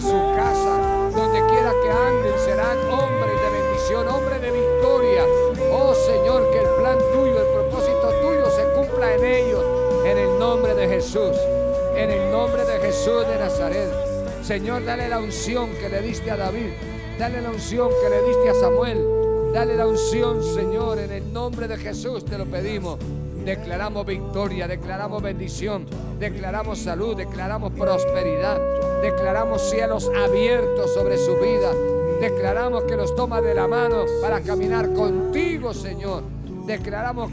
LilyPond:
\new Staff \with { instrumentName = "horn" } { \time 4/4 \tempo 4 = 54 g'4 a'8 b'8 c''2 | b'4 c''2 cis''4 | b'2 cis''2~ | cis''4 a'2. |
b'4 a'2 b'4~ | b'1~ | b'4 cis''2 b'4~ | b'2 ais'4 fis'4 | }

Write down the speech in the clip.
su casa, donde quiera que anden, serán hombres de bendición, hombres de victoria. Oh Señor, que el plan tuyo, el propósito tuyo se cumpla en ellos, en el nombre de Jesús, en el nombre de Jesús de Nazaret. Señor, dale la unción que le diste a David, dale la unción que le diste a Samuel, dale la unción, Señor, en el nombre de Jesús te lo pedimos. Declaramos victoria, declaramos bendición, declaramos salud, declaramos prosperidad, declaramos cielos abiertos sobre su vida, declaramos que los toma de la mano para caminar contigo, Señor. Declaramos